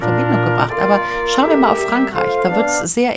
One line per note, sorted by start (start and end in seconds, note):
0.00 0.69 A#2
0.00 0.69 D4
0.00 0.70 F4
0.00 0.68 A#4
0.68 1.41 A#3
0.68 1.42 F4
0.68 2.15 A#4
0.68 1.40 D5
1.42 1.77 A3
1.42 2.12 G4
1.42 2.13 E5
1.77 2.13 G3
2.12 2.49 A3
2.12 2.48 F4
2.12 2.50 C5
2.12 2.85 F5
2.49 2.85 B3
2.49 2.84 D4
2.49 2.85 D5